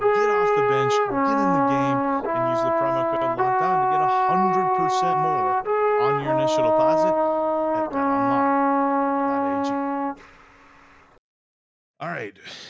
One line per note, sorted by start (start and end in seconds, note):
0.00 1.10 G#4
1.10 2.23 C#4
2.24 3.38 E4
3.38 5.64 F#4
5.64 6.21 G#4
6.24 7.90 D#4
7.90 10.17 C#4